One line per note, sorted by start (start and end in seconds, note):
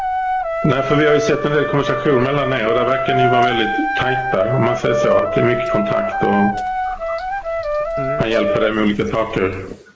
0.00 0.43 F#5
0.43 1.30 E5
1.30 2.60 D5
2.62 3.05 E5
3.05 3.49 F5
3.49 4.36 G5
4.37 4.80 E5
4.82 5.25 D5
5.25 6.11 E5
6.11 6.52 G5
6.52 6.95 F#5
6.99 7.19 E5
7.19 7.30 F#5
7.30 7.41 G5
7.43 7.63 E5
7.63 7.85 D5
7.85 8.28 E5
8.29 8.73 D5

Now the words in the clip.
Nej, för vi har ju sett en del konversation mellan er och där verkar ni vara väldigt tajta om man säger så. Att det är mycket kontakt och han hjälper dig med olika saker.